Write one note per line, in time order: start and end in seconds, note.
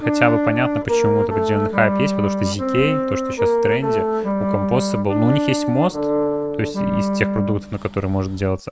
0.00 0.85 D4
0.87 1.28 A#3
1.28 1.70 A3
1.71 2.55 G3
2.57 3.36 C4
3.36 3.78 A#3
3.80 4.23 A3
4.23 5.06 G3
5.06 5.90 D4
5.92 6.73 D3
6.73 7.57 G3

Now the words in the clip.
хотя бы понятно, почему вот определенный хайп есть, потому что ZK, то, что сейчас в тренде, у Composable, ну, у них есть мост, то есть из тех продуктов, на которые может делаться